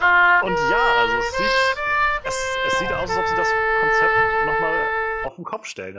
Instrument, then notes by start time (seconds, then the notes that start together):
oboe
0.00 F4
0.46 A#4
1.32 C5
1.75 D5
2.24 C5
3.08 A4